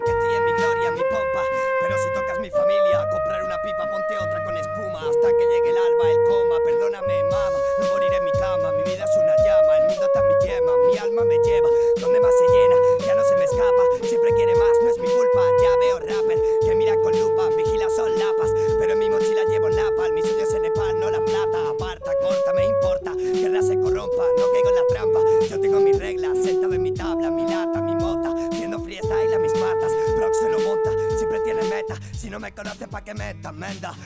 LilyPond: \new Staff \with { instrumentName = "horn" } { \time 4/4 \tempo 4 = 60 ais'4 c''4. d''8 dis''4~ | dis''4 ais'2 cis''4~ | cis''4 dis''4 cis''8 b'8 ais'4 | b'4 cis''8 b'8 ais'4 b'4 |
a'1~ | a'2 cis''4 fis'4 | b'4 a'8 g'8 fis'4 e'4~ | e'4 a'2. | }